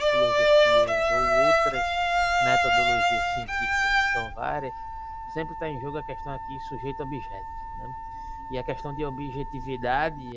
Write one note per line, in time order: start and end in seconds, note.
0.00 0.86 D5
0.87 1.73 E5
1.73 3.44 F5
3.48 4.33 G5
4.33 10.32 A5